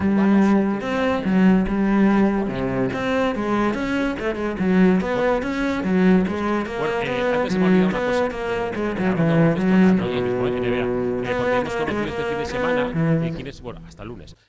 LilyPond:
\new Staff \with { instrumentName = "cello" } { \time 4/4 \tempo 4 = 144 g2 c'4 fis4 | g2 c4 c'4 | gis4 cis'4 a8 gis8 fis4 | b4 cis'4 fis4 gis4 |
ais4 b4 fis4 b4 | ais4 gis8 fis8 e4 fis4 | b,2. b4 | ais8 gis8 ais4 b4 e4 | }